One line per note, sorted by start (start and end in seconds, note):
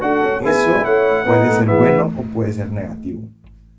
0.00 0.21 D4
0.00 0.41 F#4
0.00 0.40 A4
0.00 0.42 F#5
0.23 0.43 C#4
0.40 0.85 B3
0.40 1.26 E4
0.40 0.81 G#4
0.40 0.84 G#5
0.83 1.24 A3
0.83 1.23 C#5
0.83 1.66 F#5
1.23 1.65 B3
1.23 1.66 D#4
1.23 1.43 B4
1.45 1.65 A4
1.66 2.09 E3
1.66 2.06 B3
1.66 2.07 G#4
1.66 2.07 E5